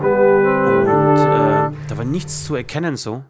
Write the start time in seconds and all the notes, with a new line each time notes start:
0.00 G3 B3 G4 B4
0.42 C4
0.86 D3 D4 A4